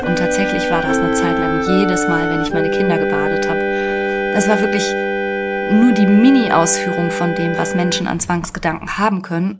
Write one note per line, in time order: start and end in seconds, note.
0.00 0.82 B3
0.00 0.83 D4
0.00 0.85 B4
0.00 1.65 G5
0.83 1.66 C4
0.83 1.67 E4
0.83 2.51 A4
1.65 2.49 D4
1.65 8.04 D4
1.65 2.48 F#5
2.49 8.05 G3
2.49 8.07 B4
2.49 8.03 G5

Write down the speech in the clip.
Und tatsächlich war das eine Zeit lang jedes Mal, wenn ich meine Kinder gebadet habe. Das war wirklich nur die Mini-Ausführung von dem, was Menschen an Zwangsgedanken haben können.